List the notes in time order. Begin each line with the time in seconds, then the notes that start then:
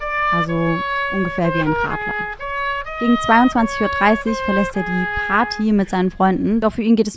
0.00 D5
0.47 C#5
1.42 C5
1.65 A#4
1.88 G#4
2.39 C#5
2.85 D#5
3.55 C#5
4.25 C5
4.74 G#4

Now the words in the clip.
also ungefähr wie ein Radler. Gegen 22.30 Uhr verlässt er die Party mit seinen Freunden, doch für ihn geht es